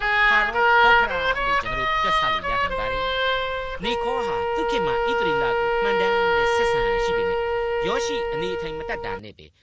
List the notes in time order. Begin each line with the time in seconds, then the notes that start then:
0.00 G#4
0.54 A#4
1.09 C5
1.35 C#5
1.64 D#5
2.42 C#5
2.69 C5
3.82 A#4